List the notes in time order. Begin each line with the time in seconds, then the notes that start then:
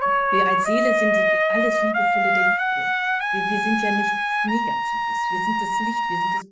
0.00 C#5
0.65 D#5
1.94 F5
2.58 F#5
3.20 G#5
4.48 A#5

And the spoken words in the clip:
Wir als Seele sind alles Liebevolle der Liebe. Wir, wir sind ja nichts Negatives. Wir sind das Licht, wir sind das